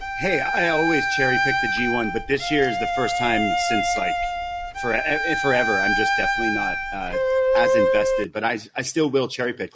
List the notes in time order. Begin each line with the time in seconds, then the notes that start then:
0.00 G5
2.39 F5
4.73 G5
7.11 C5